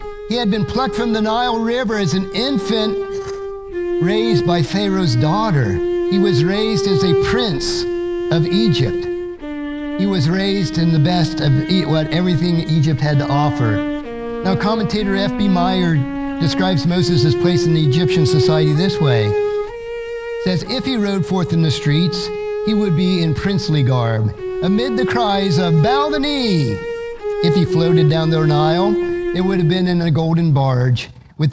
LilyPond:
\new Staff \with { instrumentName = "viola" } { \time 4/4 \tempo 4 = 64 gis'2 g'2 | f'4 dis'4 f'4 g'4 | f'2 d'4 dis'4~ | dis'2 d'4 ais4 |
b4 cis'4 f'4 fis'4 | gis'4 ais'4 gis'2~ | gis'2 fis'4 gis'4 | ais'4 gis'8 fis'8 f'2 | }